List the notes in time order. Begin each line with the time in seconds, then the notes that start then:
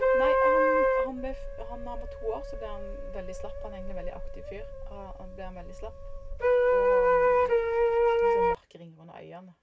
0.00 C5
1.07 C#5
6.40 B4
7.48 A#4